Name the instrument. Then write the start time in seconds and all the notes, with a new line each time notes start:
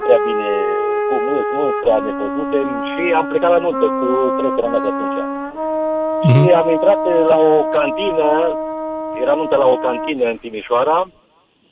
trombone
0.00 G#4
1.87 C#4
3.69 C4
4.63 C#4
5.54 D#4